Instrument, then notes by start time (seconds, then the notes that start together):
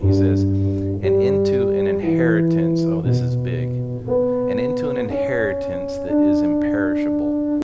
tuba
0.00 G2
1.02 G3
2.02 E3
3.04 B2
4.07 B3
5.09 C#4
6.08 D4